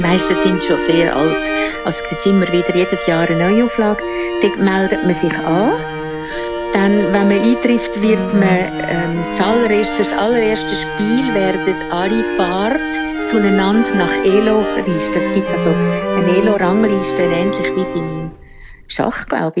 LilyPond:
<<
  \new Staff \with { instrumentName = "violin" } { \time 4/4 \tempo 4 = 105 dis''4 ais''4 g''4 f''4~ | f''2. ais''4 | g''2. d''4~ | d''2 dis''4 fis''4 |
f''2 g''2~ | g''4 gis''4 g''4 f''4 | g''4 dis''4 c''4 d''4~ | d''4 c''2. | }
  \new Staff \with { instrumentName = "violin" } { \time 4/4 ais'2 dis''4 d''4~ | d''1 | ais'1~ | ais'1 |
b'4 ais'2.~ | ais'2. gis'4 | g'2 c''2 | b'4 g'2. | }
  \new Staff \with { instrumentName = "viola" } { \time 4/4 g'4 f'4 g'8 gis'8 ais'4~ | ais'2. f'4 | dis'2. f'4~ | f'2 ais4 dis'4~ |
dis'4 d'4 dis'2~ | dis'4 f'4 dis'2 | d'4 c'8 d'8 dis'4 gis'4 | g'8 f'8 dis'2. | }
  \new Staff \with { instrumentName = "cello" } { \time 4/4 dis'4 d'4 dis'4 ais4~ | ais1 | dis'4 dis2 ais4~ | ais2 fis8 f8 dis4 |
gis4 ais4 dis2~ | dis4 d'4 dis'2 | b4 c'8 ais8 gis8 g8 f4 | g4 c2. | }
>>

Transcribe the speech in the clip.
meisten sind schon sehr alt. Also es gibt immer wieder jedes Jahr eine Neuauflage. Dort meldet man sich an. Dann, wenn man eintrifft, wird man ähm, zuallererst, für das allererste Spiel werden alle gepaart zueinander nach Elo-Liste. Es gibt also eine Elo-Rangliste, ähnlich wie beim Schach, glaube